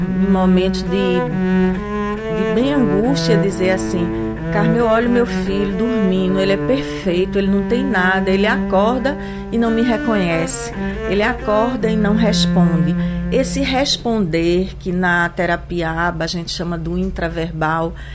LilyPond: \new Staff \with { instrumentName = "cello" } { \time 4/4 \tempo 4 = 137 fis2 b4 fis4 | gis4 a4 d4 e4 | a,2 e4 a8 g8 | fis8 d8 a4 d2 |
g1~ | g2 d'4. c'8 | ais8 g8 a8 ais8 c'4 f4~ | f1 | }